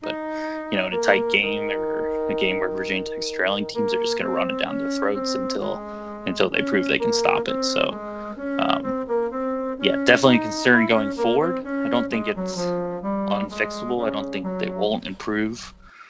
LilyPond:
\new Staff \with { instrumentName = "bassoon" } { \time 4/4 \tempo 4 = 129 dis'2 ais4 dis4~ | dis1 | ais4 c'4 cis'4 c'4 | gis2 cis'4 ais4 |
c'4 gis4 cis'4 c'8 ais8 | c'4 cis'4 dis'4 e'8 cis'8 | ais8 c'8 cis'4 gis8 fis8 f4 | g4 gis4 cis4 fis4 | }